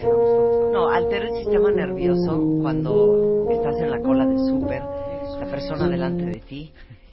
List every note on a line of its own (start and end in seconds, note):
0.02 1.44 A#3
1.44 1.72 G#3
1.72 2.00 F#3
2.00 2.28 F3
2.28 2.85 D#3
2.88 3.45 G#3
3.45 4.03 A#3
4.03 4.61 C4
4.62 5.77 C#4
5.78 6.34 F3